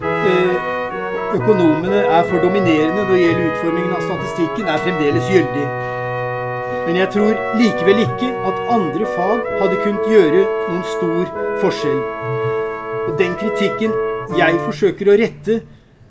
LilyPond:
<<
  \new Staff \with { instrumentName = "trumpet" } { \time 4/4 \tempo 4 = 130 e''4 dis''4 cis''4 b'4 | e''2 dis''2 | cis''2 e''4 dis''4~ | dis''2.~ dis''8 e''8~ |
e''8 d''4 cis''2 d''8~ | d''8 e''4 cis''2~ cis''8~ | cis''8 b'4 cis''2~ cis''8~ | cis''8 d''8 e''4 cis''4 d''4 | }
  \new Staff \with { instrumentName = "horn" } { \time 4/4 b'2 ais'4 fis'4 | b'4 cis''4 b'2~ | b'4 ais'8 gis'8 ais'4 b'4~ | b'2.~ b'8 cis''8~ |
cis''8 b'4 ais'2 b'8~ | b'4. a'2~ a'8~ | a'8 b'4 a'2~ a'8~ | a'4 b'4 a'2 | }
  \new Staff \with { instrumentName = "trombone" } { \time 4/4 gis'4 fis'4. e'8 dis'4 | b4 fis'2 gis'4~ | gis'4 e'4 fis'2~ | fis'1~ |
fis'1~ | fis'8 e'2.~ e'8~ | e'1~ | e'2. f'4 | }
  \new Staff \with { instrumentName = "tuba" } { \time 4/4 e4 b4 fis4 b,4 | gis4 ais4 b4 gis4 | e4 cis4 fis4 b,4~ | b,2~ b,8 b4 ais8~ |
ais8 b4 fis2 b8 | a8 gis4 a2~ a8~ | a8 gis4 a2~ a8~ | a4 gis4 a4 d4 | }
>>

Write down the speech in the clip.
eh, økonomene er for dominerende når det gjelder utformingen av statistikken, er fremdeles gyldig. Men jeg tror likevel ikke at andre fag hadde kunnet gjøre noen stor forskjell. Og den kritikken jeg forsøker å rette